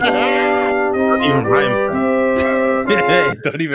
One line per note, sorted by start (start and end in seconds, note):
0.00 0.94 B3
0.00 0.97 D4
0.00 1.21 G4
0.00 0.92 F5
0.92 1.42 C4
0.92 1.18 D#4
0.92 1.40 D#5
1.18 1.42 F4
1.18 1.43 A4
1.43 1.91 G3
1.43 2.85 G4
1.43 1.91 B4
1.43 1.90 D5
1.91 2.84 C4
1.91 2.87 C5
1.91 2.86 E5
2.84 3.31 C#4
2.84 3.32 F4
2.84 3.32 G#4
2.84 3.32 F5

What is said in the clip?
dead. Don't even rhyme, fam. Yeah, Don't even.